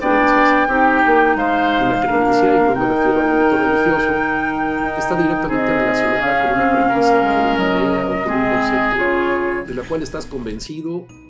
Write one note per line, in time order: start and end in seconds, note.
0.00 0.67 B3
0.00 0.68 D4
0.00 0.67 D5
0.00 1.37 G5
0.67 1.02 C4
0.67 2.06 D#4
0.67 1.36 G4
1.06 1.35 A#3
1.35 2.04 G#3
1.35 2.06 C5
1.35 2.74 F5
2.06 2.76 A#3
2.06 2.74 D4
2.06 5.47 A#4
2.74 4.81 D#3
2.74 6.19 D#4
2.74 5.50 G5
4.81 5.48 D#4
5.47 6.17 C4
5.47 6.85 G#4
5.54 6.20 D#5
6.20 6.55 C#4
6.20 8.25 C#4
6.20 7.57 F5
6.55 6.90 C4
6.89 7.23 A#3
6.89 8.26 A#4
7.23 7.57 G#3
7.57 8.24 F#3
7.57 8.95 D#5
8.24 8.93 G#3
8.24 8.94 C4
8.24 9.66 G#4
8.95 9.67 C#3
8.95 9.64 F4
8.95 9.67 C#5